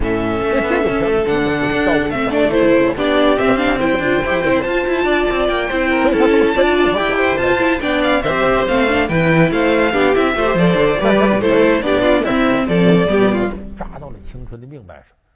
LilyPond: <<
  \new Staff \with { instrumentName = "violin" } { \time 4/4 \tempo 4 = 142 e''2. fis''4~ | fis''4 e''8 d''8 c''4 d''4 | e''8 f''8 g''2 a''4~ | a''4 g''4. a''4.~ |
a''8 g''4 a''4 g''8 f''8 e''8~ | e''8 f''4 g''4 f''4. | e''4 d''2 c''4 | d''4 e''4 d''2 | }
  \new Staff \with { instrumentName = "violin" } { \time 4/4 a'1~ | a'2. g'4~ | g'4 c''2. | d''4. c''8 ais'8 a'4 d''8~ |
d''4 c''4. d''4 c''8~ | c''4. b'4 c''4 g'8~ | g'8 c''4. b'4 a'4 | g'8 f'8 e'4 a'4 g'8 f'8 | }
  \new Staff \with { instrumentName = "viola" } { \time 4/4 cis'2. d'4~ | d'4 c'8 d'8 e'4 d'4 | c'8 d'8 e'8 f'8 g'8 e'8 f'4~ | f'4. e'2 f'8~ |
f'8 g'4 f'8 e'8 d'4 g'8~ | g'8 c'8 d'8 e'2 d'8 | e'8 f'16 g'16 a'4 g'4 e'4 | d'4 c'2 b4 | }
  \new Staff \with { instrumentName = "cello" } { \time 4/4 a,4 a8 b8 cis'8 a8 d4 | d'4 a2 b4 | c'4. d'8 e'8 c'8 f'8 e'8 | d'8 c'8 ais8 c'4 cis'4 d'8~ |
d'8 e'4 f'4 b4 c'8~ | c'8 a4 e4 a4 b8 | c'8 a8 f8 d8 g4 a4 | b4 c'4 f4 g4 | }
>>